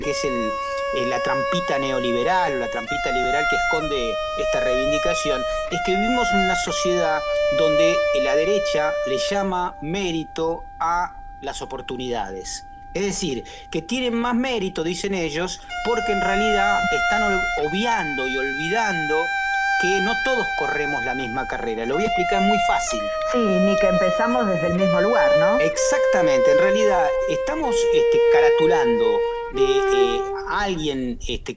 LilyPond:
\new Staff \with { instrumentName = "violin" } { \time 4/4 \tempo 4 = 63 cis''2. f''4 | dis''2 f''4 d''4~ | d''2 g''2~ | g''1~ |
g''8 f''2 g''4.~ | g''2. f''4 | dis''2 d''4 c''4~ | c''4 ais'2 g'4 | }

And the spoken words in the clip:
que es el, eh, la trampita neoliberal, la trampita liberal que esconde esta reivindicación, es que vivimos en una sociedad donde la derecha le llama mérito a las oportunidades. Es decir, que tienen más mérito, dicen ellos, porque en realidad están obviando y olvidando que no todos corremos la misma carrera. Lo voy a explicar muy fácil. Sí, ni que empezamos desde el mismo lugar, ¿no? Exactamente. En realidad estamos este, caratulando de eh, alguien este,